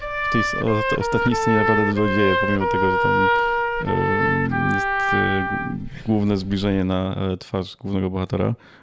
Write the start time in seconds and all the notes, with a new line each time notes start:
0.00 D5
0.66 C5
0.99 A#4
1.30 A4
1.95 C5
2.59 A#4
3.85 A4
4.50 G4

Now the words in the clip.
w tej ostatniej scenie naprawdę dużo dzieje, pomimo tego, że tam ym, jest g- główne zbliżenie na e, twarz głównego bohatera,